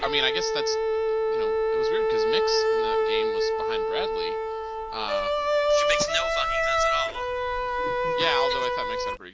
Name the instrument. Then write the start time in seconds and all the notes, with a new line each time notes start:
violin
0.00 A4
5.08 D5
6.07 E5
7.14 B4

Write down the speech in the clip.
I mean, I guess that's you know it was weird because Mix in that game was behind Bradley. Uh, which makes no fucking sense at all. yeah, although I thought Mix had a pretty